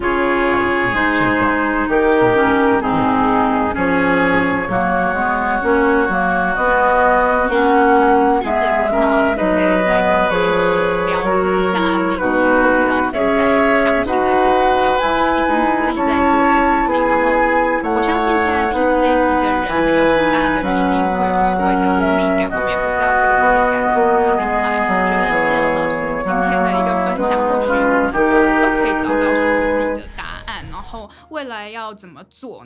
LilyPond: <<
  \new Staff \with { instrumentName = "flute" } { \time 4/4 \tempo 4 = 64 cis''4 c''4 ais'4 gis'4 | cis''2. dis''4 | fis''4 e''4 dis''4 cis''4~ | cis''4 b'4 e''4 fis''4 |
gis''4 a''4 gis''4 fis''4~ | fis''4 gis''4 fis''4. e''8 | dis''2. cis''4~ | cis''4 b'4 ais'4 b'4 | }
  \new Staff \with { instrumentName = "oboe" } { \time 4/4 gis'2 g'4 dis'4 | gis'4 fis'2.~ | fis'4 gis'8 ais'8 b'2 | ais'4 fis'4 cis''4 b'4~ |
b'4 cis''4 gis'4 cis''4 | b'2. ais'4 | fis'2 gis'2 | fis'8 e'8 dis'8 f'8 g'4 gis'4 | }
  \new Staff \with { instrumentName = "clarinet" } { \time 4/4 f'4 dis'4. cis'8 c'4 | cis'4 ais8 b8 cis'8 ais8 b4 | cis'4 b8 cis'8 dis'8 b8 gis'4 | fis'8 e'8 dis'4 gis'4 fis'4 |
e'1 | dis'4 e'8 dis'8 cis'8 b8 cis'4 | b1 | ais4 b8 cis'8 dis'2 | }
  \new Staff \with { instrumentName = "bassoon" } { \time 4/4 cis4 gis4 dis4 gis,4 | f4 fis8 gis8 ais8 fis8 b4 | ais4 gis4 fis4 f4 | fis4 b,4 cis'4 dis'4 |
e'8 dis'8 cis'4 b4 a4 | b4 e4 fis2 | b,4 b8 ais8 gis8 fis8 e4 | fis4 gis4 dis4 gis4 | }
>>